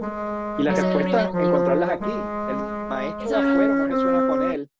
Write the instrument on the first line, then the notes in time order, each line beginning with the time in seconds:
bassoon
0.00 G#3
0.66 F#3
1.32 F3
2.00 G#3
3.29 C#4
3.90 C4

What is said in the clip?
Y la respuesta, encontrarlas aquí. El maestro de afuera no resuena con él.